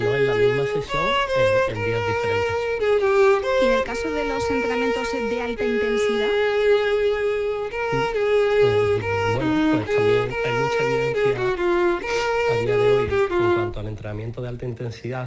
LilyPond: \new Staff \with { instrumentName = "violin" } { \time 4/4 \tempo 4 = 140 gis'2 cis''4 c''4 | ais'2~ ais'8 gis'8 g'4 | c''4 ais'2.~ | ais'4 gis'2.~ |
gis'2 ais'4 gis'4~ | gis'4 ais'4 dis'4 gis'4 | ais'2 gis'8 fis'8 f'4 | ais'4. gis'4 g'8 f'4 | }